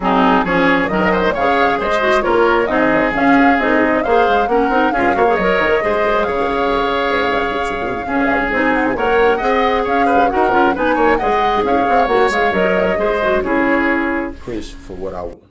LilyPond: <<
  \new Staff \with { instrumentName = "flute" } { \time 4/4 \tempo 4 = 134 gis'4 cis''4 dis''4 f''4 | dis''4 cis''4 dis''4 f''4 | dis''4 f''4 fis''4 f''4 | dis''2 f''2~ |
f''2. gis''8 fis''16 gis''16 | fis''2 f''4 fis''4 | gis''4 fis''4 f''4 fis''8 f''8 | dis''2 cis''2 | }
  \new Staff \with { instrumentName = "oboe" } { \time 4/4 dis'4 gis'4 ais'8 c''8 cis''4 | c''4 ais'4 gis'2~ | gis'4 c''4 ais'4 gis'8 cis''8~ | cis''4 c''4 cis''2~ |
cis''2 gis'2 | cis''4 dis''4 cis''8 b'8 ais'4 | b'8 cis''8 dis''4 cis''2~ | cis''4 c''4 gis'2 | }
  \new Staff \with { instrumentName = "clarinet" } { \time 4/4 c'4 cis'4 fis4 gis'4~ | gis'8 fis'8 f'4 dis'4 cis'4 | dis'4 gis'4 cis'8 dis'8 f'8 fis'16 gis'16 | ais'4 gis'2.~ |
gis'2 cis'4 dis'4 | ais'4 gis'2 fis'8 f'8 | dis'4 gis'2 fis'8 gis'8 | ais'4 gis'8 fis'8 e'2 | }
  \new Staff \with { instrumentName = "bassoon" } { \time 4/4 fis4 f4 dis4 cis4 | gis4 ais4 c'4 cis'4 | c'4 ais8 gis8 ais8 c'8 cis'8 ais8 | fis8 dis8 gis4 cis2~ |
cis2 cis'4 c'4 | ais4 c'4 cis'4 dis'8 cis'8 | b8 ais8 gis4 cis'8 c'8 ais8 gis8 | fis4 gis4 cis'2 | }
>>